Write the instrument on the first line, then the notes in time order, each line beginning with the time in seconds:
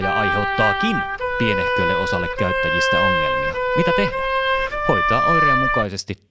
oboe
0.01 G4
1.19 B4
2.36 C5
3.53 B4
4.11 C5
4.70 D5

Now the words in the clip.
ja aiheuttaakin pienehkölle osalle käyttäjistä ongelmia. Mitä tehdä? Hoitaa oireen mukaisesti